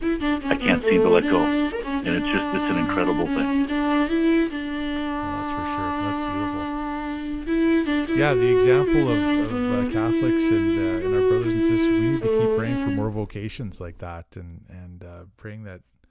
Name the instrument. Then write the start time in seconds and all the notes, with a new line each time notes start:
viola
0.02 E4
0.20 D4
0.41 C#4
0.60 B3
0.83 A3
1.22 D4
1.72 A#4
1.83 C#4
2.04 D4
3.25 C#4
3.68 D4
4.09 E4
4.50 D4
7.47 E4
7.86 D4
8.08 E4
8.27 F#4
8.87 E4
9.06 D4
9.50 B3
9.91 E4
11.01 F#4
11.43 E4
12.21 A3
12.65 C#4